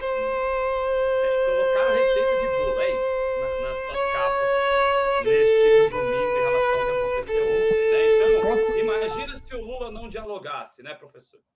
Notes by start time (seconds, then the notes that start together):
0.00 C5
3.94 C#5
5.24 A4
5.91 B4
7.27 A4